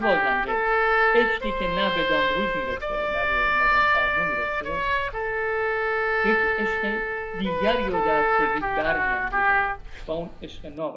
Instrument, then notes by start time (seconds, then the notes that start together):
oboe
0.00 G4
0.47 A4
1.40 C5
2.80 D5
4.64 C#5
5.13 A4
7.44 B4
7.92 A4
8.61 G4
8.84 F#4
9.31 G4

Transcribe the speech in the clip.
بازنده عشقی که نه به دامبروز می‌رسه نه به مادام آرنو می‌رسه یک عشق دیگر یا در فردریک برمیانگیزاند و اون عشق ناب